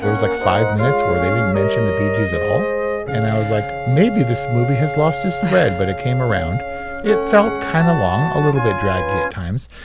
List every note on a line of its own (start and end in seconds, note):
0.00 0.76 A#3
0.00 0.39 C#4
0.00 0.39 A#4
0.00 0.77 F#5
0.39 0.78 D#4
0.39 0.75 C5
0.75 1.53 G#3
0.75 1.16 F4
0.75 2.27 C#5
0.75 1.54 F5
1.16 1.53 C#4
1.53 2.28 G3
1.53 2.29 A#4
1.53 3.06 D#5
2.28 3.04 G#3
2.28 7.03 G#4
2.28 3.03 C5
3.03 6.29 C#3
3.03 8.91 C#5
3.03 7.04 F5
6.29 7.05 C#4
7.03 7.44 A3
7.03 7.78 C#4
7.03 7.78 F#5
7.44 7.78 G#3
7.78 8.54 F#3
7.78 8.54 F#4
7.78 8.54 A5
8.54 9.30 C#4
8.54 9.31 F4
8.54 9.30 G#5
8.93 9.31 B4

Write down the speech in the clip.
there was like 5 minutes where they didn't mention the Bee Gees at all. And I was like, maybe this movie has lost its thread, but it came around. It felt kind of long, a little bit draggy at times.